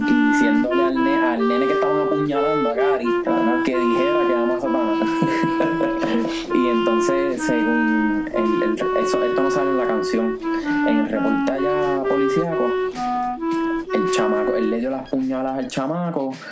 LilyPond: \new Staff \with { instrumentName = "clarinet" } { \time 4/4 \tempo 4 = 130 d'4. f'8 e'4 g'4~ | g'4 a'4 g'8 f'8 e'4 | f'2 e'2~ | e'2 f'2 |
dis'2 f'4 fis'4~ | fis'2~ fis'8 e'8 d'4 | cis'4 fis'4 g'4 fis'4 | b4 e'4 fis'2 | }